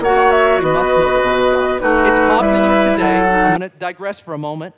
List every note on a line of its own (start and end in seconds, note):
0.00 0.59 A#3
0.00 1.79 F#4
0.00 0.62 C#5
0.00 0.30 F#5
0.30 0.60 E5
0.61 1.21 B3
0.61 1.81 B4
0.61 1.80 D#5
1.21 1.81 B2
1.79 2.38 A3
1.79 2.38 D#4
1.79 2.41 F#4
1.79 2.37 B4
2.37 2.98 G3
2.37 3.27 E4
2.37 2.98 B4
2.37 2.97 E5
2.98 3.57 F#3
2.98 3.57 A4
2.98 3.57 F#5
3.29 3.57 D#4